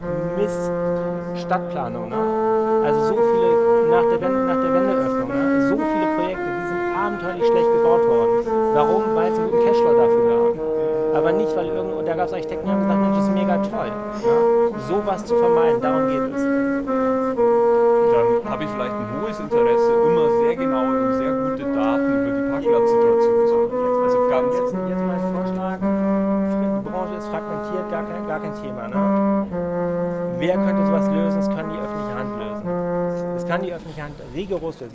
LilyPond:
\new Staff \with { instrumentName = "bassoon" } { \time 4/4 \tempo 4 = 57 f2 a4 ais4 | c'4 cis'8 dis'8 f'4 ais4 | a4 ais4 dis2 | g4 gis8 ais8 gis8 ais8 c'8 cis'8 |
c'8 ais4 gis4 ais4 c'8~ | c'8 cis'4 ais4 b4 fis8~ | fis8 g4 gis2 g8 | f4 g4 gis4 f4 | }